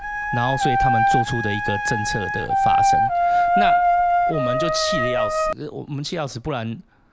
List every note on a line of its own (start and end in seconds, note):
0.00 0.60 G#5
0.60 1.22 G5
1.22 2.46 G#5
2.47 3.08 G5
3.08 4.32 F5
4.32 5.53 D#5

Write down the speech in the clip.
然后所以他们做出的一个政策的发生，那我们就气得要死，我们气要死，不然